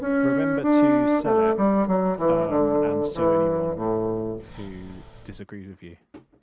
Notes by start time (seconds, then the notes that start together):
0.00 C#4
0.62 D4
1.23 A3
1.57 G3
1.87 F#3
2.18 E3
2.48 D3
3.14 E3
3.76 A2